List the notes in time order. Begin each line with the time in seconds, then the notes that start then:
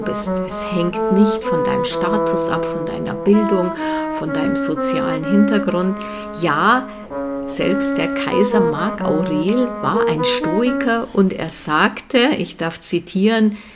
0.00 G#3
0.24 F#3
0.48 G#3
0.91 A3
1.42 B3
1.89 E3
3.31 E4
3.77 D#4
4.25 C#4
4.75 C4
5.20 C#4
5.65 G#3
7.08 C#3
7.58 C#4
8.29 B3
8.49 A#3
8.74 G#3
8.98 F#3
9.45 G#3
9.92 A#3
10.16 B3
10.40 D#4
10.64 C#4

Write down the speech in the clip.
bist. Es hängt nicht von deinem Status ab, von deiner Bildung, von deinem sozialen Hintergrund. Ja, selbst der Kaiser Mark Aurel war ein Stoiker und er sagte, ich darf zitieren,